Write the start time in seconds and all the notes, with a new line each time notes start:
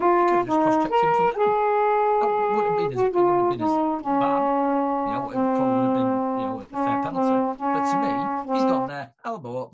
0.00 F4
0.45 D#4
0.89 A#4
1.35 G#4
2.92 F#4
3.11 F4
3.56 D#4
4.01 C#4
5.29 C4
6.70 C#4
7.11 C4
7.56 C#4
8.44 C4